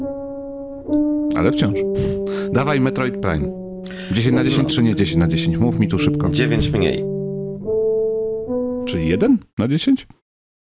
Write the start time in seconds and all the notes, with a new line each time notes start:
0.00 C#4
0.88 D4
1.70 G3
3.38 F#3
4.24 D#3
5.09 E3
5.95 D3
6.75 G3
7.64 A3
8.47 B3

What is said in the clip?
Ale wciąż. Dawaj Metroid Prime. 10 na 10 czy nie 10 na 10? Mów mi tu szybko. 9 mniej. Czyli 1 na 10?